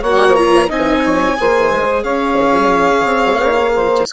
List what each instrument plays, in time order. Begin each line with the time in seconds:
0.00 bassoon A#3, viola F#4, saxophone C#5, violin F#5
0.35 viola F4, violin A#5
0.68 bassoon C4, viola D#4, saxophone D#5, violin G#5
1.04 saxophone C#5
1.37 bassoon A#3, viola G#4, saxophone C5
1.71 bassoon G#3
2.03 bassoon C#4, saxophone C#5, violin F5
3.04 bassoon C4
3.42 bassoon A#3
3.75 saxophone C5